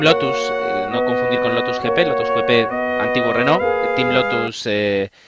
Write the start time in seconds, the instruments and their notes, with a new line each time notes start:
0.00 tuba A#3, trombone F#4, horn C#5, trumpet F#5
0.90 tuba B3, horn B4, trumpet D#5
1.81 tuba A#3, horn C#5, trumpet C#5
2.68 tuba B3, horn B4, trumpet D#5
3.59 tuba A#3, trombone G#4, trumpet F5
4.07 tuba G#3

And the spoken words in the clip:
Lotus, eh, no confundir con Lotus GP, Lotus GP antiguo Renault, Team Lotus de